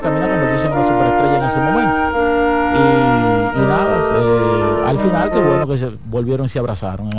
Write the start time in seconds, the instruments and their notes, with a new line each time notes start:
0.00 bassoon C4, clarinet D#4, oboe A4, flute D#5
0.70 bassoon D4, clarinet F4, oboe A#4, flute F5
1.40 bassoon D#4, clarinet D#4, flute G5
2.12 bassoon A#3, clarinet D4, flute F5
3.53 bassoon G3, clarinet G4, flute D#5
3.87 bassoon A3
4.21 bassoon A#3, clarinet F4, flute D5
4.58 bassoon A3
4.93 bassoon G3, clarinet D#4, flute D#5
5.30 bassoon F3, clarinet F4, oboe A4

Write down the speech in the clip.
caminar a convertirse en una superestrella en ese momento. Y, y nada, eh, al final qué bueno que se volvieron y se abrazaron en